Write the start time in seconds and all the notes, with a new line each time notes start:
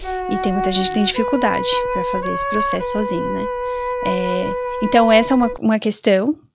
0.02 F#4
1.13 B4
2.22 C#5
2.78 B4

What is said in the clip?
e tem muita gente que tem dificuldade para fazer esse processo sozinho, né? É, então, essa é uma, uma questão